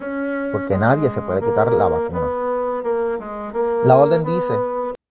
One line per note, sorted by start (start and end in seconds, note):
0.00 0.70 C#4
0.70 1.39 G#3
1.39 2.10 A#3
2.12 2.83 B3
2.83 3.18 A#3
3.19 3.52 G#3
3.52 4.23 A#3
4.23 4.93 B3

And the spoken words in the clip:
Porque nadie se puede quitar la vacuna. La orden dice,